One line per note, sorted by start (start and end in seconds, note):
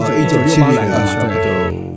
0.00 0.20 A3
0.00 1.70 A4
0.00 0.88 C#5
0.00 0.85 E5
0.23 0.44 B3
0.44 0.63 C#4
0.63 0.85 A3
0.87 1.29 D4
0.87 1.29 D5
0.87 1.28 F#5
1.28 1.70 A3
1.28 1.70 C#5
1.28 1.70 E5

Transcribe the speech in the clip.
一九六八来的嘛，差不多